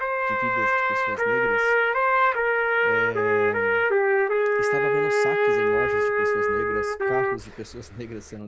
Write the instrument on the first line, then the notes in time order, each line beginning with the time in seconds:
trumpet
0.00 C5
1.18 A#4
1.94 C5
2.34 A#4
3.15 G#4
3.53 A#4
3.90 G4
4.29 G#4
7.00 G4